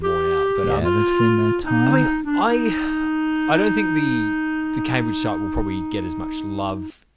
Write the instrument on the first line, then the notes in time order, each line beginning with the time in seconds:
clarinet
0.01 G4
0.82 F4
1.63 D#4
2.23 D4
2.45 D#4